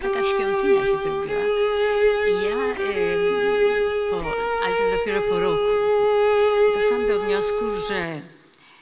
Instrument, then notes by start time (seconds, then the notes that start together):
violin
0.01 G4
1.27 G#4
2.76 G4
2.94 G#4
4.23 A#4
5.07 G#4